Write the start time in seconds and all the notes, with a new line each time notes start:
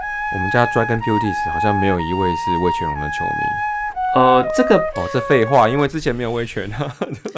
0.00 G#5
1.00 A#5
1.23 G#5
1.97 A#5
2.94 G#5
3.94 F#5
4.42 D#5
4.92 C#5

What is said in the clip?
我们家 Dragon Beauties 好像没有一位是魏全龙的球迷。呃，这个哦，这废话，因为之前没有魏全啊，